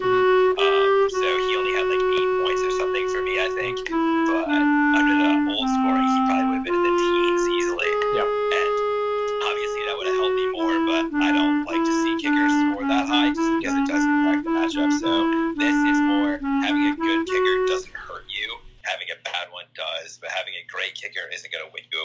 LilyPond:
\new Staff \with { instrumentName = "clarinet" } { \time 4/4 \tempo 4 = 108 fis'4 g'4 fis'2~ | fis'2. e'4 | d'2 c'2 | f'2 gis'2~ |
gis'2 fis'4 e'4 | d'4 e'4 d'4 cis'8 d'8 | e'8 cis'8 d'4 e'8 d'8 e'4 | d'4. cis'8 d'8 e'8 fis'4 | }